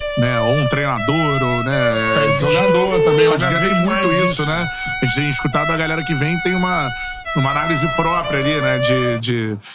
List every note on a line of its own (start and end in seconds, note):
0.00 0.95 D5
0.96 1.69 E5
1.71 1.93 D5
1.93 2.40 C#5
2.40 2.89 B4
2.90 3.39 A4
3.39 3.86 E5
3.86 4.34 C#5
4.36 5.52 F#5
5.52 5.77 E5
5.82 7.24 F#5
7.24 8.21 E5
8.23 9.20 D5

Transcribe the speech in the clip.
né? Ou um treinador, ou né, Tá exigindo jogador também. Hoje em dia tem muito isso, isso. né? A gente tem escutado a galera que vem tem uma, uma análise própria ali, né? De, de,